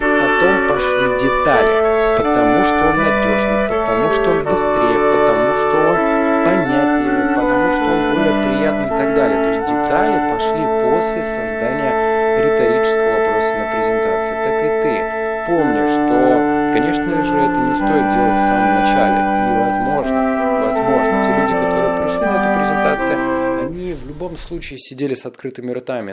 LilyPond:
<<
  \new Staff \with { instrumentName = "flute" } { \time 4/4 \tempo 4 = 81 d''2 e''4 fis''4 | e''2 d''2 | e''4 fis''2 e''4~ | e''4 fis''4 e''2~ |
e''1~ | e''4 fis''2 a''4 | g''2. e''4~ | e''4 d''2 c''4 | }
  \new Staff \with { instrumentName = "oboe" } { \time 4/4 a'4 b'8 d''4 cis''8 d''4~ | d''4 cis''4 a'2~ | a'2 b'2 | a'1~ |
a'1~ | a'1 | b'2. g'4 | a'2 g'2 | }
  \new Staff \with { instrumentName = "clarinet" } { \time 4/4 fis'2 a'2 | b'4 a'8 g'8 fis'2 | e'4 d'2. | cis'4 d'4 cis'2~ |
cis'1~ | cis'4 d'2.~ | d'2. c'4~ | c'2 b4 e'4 | }
  \new Staff \with { instrumentName = "bassoon" } { \time 4/4 d'8 cis'8 b4 a4 d'4 | g4 a4 d2 | cis'4 d'8 cis'8 b8 a8 g4 | a4 d4 a2~ |
a1~ | a4 d2 f4 | g2. c'8 b8 | a8 g8 f4 g4 c4 | }
>>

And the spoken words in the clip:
потом пошли детали. Потому что он надежнее, потому что он быстрее, потому что он понятливее, потому что он более приятный и так далее. То есть детали пошли после создания риторического вопроса на презентации. Так и ты помни, что, конечно же, это не стоит делать в самом начале. И, возможно, возможно, те люди, которые пришли на эту презентацию, они в любом случае сидели с открытыми ртами.